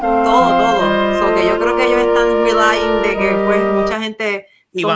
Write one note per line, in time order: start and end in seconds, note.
0.00 0.38 A3
0.00 0.77 C4
0.00 1.60 C5
0.00 0.78 F5
0.38 0.78 F3
0.77 1.18 G3
0.77 3.14 F4
0.77 1.57 D#5
1.20 1.59 A3
1.58 2.77 A#3
1.58 3.94 A#4
1.58 3.13 D5
2.77 3.14 A3
3.13 3.93 G3
3.13 3.94 G4
3.13 3.92 D#5